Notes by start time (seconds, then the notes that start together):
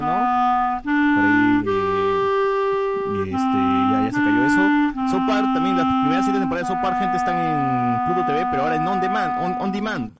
0.00 B3
0.84 D4
1.63 G4
3.30 C4
4.10 D4
4.93 C4
6.58 B3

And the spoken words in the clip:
¿no? Por ahí, eh, y este, ya, ya se cayó eso. South Park, también las primeras siete temporadas de South Park, gente, están en Pluto TV, pero ahora en on demand, on, on demand,